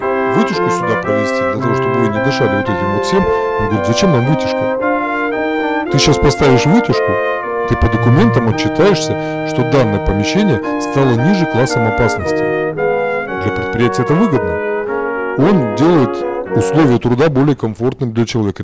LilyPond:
<<
  \new Staff \with { instrumentName = "trumpet" } { \time 4/4 \tempo 4 = 113 c''4. d''8 e''4 c''4 | g''4 a''2 g''4~ | g''4 f''4 g''4 f''4~ | f''4 dis''4 d''2 |
g''1 | gis''4 g''4 f''4 dis''4 | f''4 fis''4 cis''4 b'4 | ais'4 gis'2 fis'4 | }
  \new Staff \with { instrumentName = "horn" } { \time 4/4 g'4 a'8 b'8 c''4 g'4 | c''2. d''4 | c''4. ais'4. a'4 | ais'4 c''4 ais'2~ |
ais'1~ | ais'2~ ais'8 gis'8 fis'4 | gis'4 ais'2~ ais'8 gis'8~ | gis'8 fis'4 f'16 dis'16 f'4 cis'4 | }
  \new Staff \with { instrumentName = "trombone" } { \time 4/4 e'4 f'4 g'4 e'4~ | e'4 f'2. | dis'4 f'4 dis'8 d'8 c'4 | d'4 f'2. |
dis'1 | f'4 dis'4 d'4 ais4 | b4 cis'4 fis'8 e'8 dis'4 | cis'4 dis'4 cis'8 b8 ais4 | }
  \new Staff \with { instrumentName = "tuba" } { \time 4/4 c'4 f4 c'4 c4 | c'4 f8 g8 a4 b4 | c'4 d'4 dis'4 f'4 | ais4 a4 ais4 ais,4 |
dis2. dis'4 | d'4 dis'4 ais4 dis4 | gis4 fis2 gis4 | ais4 b4 cis'4 fis4 | }
>>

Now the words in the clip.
вытяжку сюда провести, для того, чтобы вы не дышали вот этим вот всем, им говорят, зачем нам вытяжка? Ты сейчас поставишь вытяжку, ты по документам отчитаешься, что данное помещение стало ниже классом опасности. Для предприятия это выгодно. Он делает условия труда более комфортным для человека.